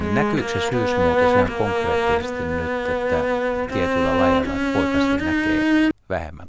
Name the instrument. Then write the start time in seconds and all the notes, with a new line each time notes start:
cello
0.00 G#3
0.40 A#3
0.72 B3
1.47 A#3
2.21 B3
3.69 C4
4.45 C#4
5.19 D#4